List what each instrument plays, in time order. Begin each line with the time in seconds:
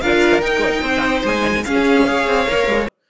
0.00 cello D4, viola F4, violin A#4 F5
0.40 viola D#4, cello D#4, violin G5
0.81 cello C4, violin C5
1.24 cello G#3, violin G#5
1.64 cello C#4, viola C#4, violin G#4 F5
2.07 viola G#4, violin C#5
2.26 cello C4
2.46 cello A#3, viola A#4
2.66 cello G#3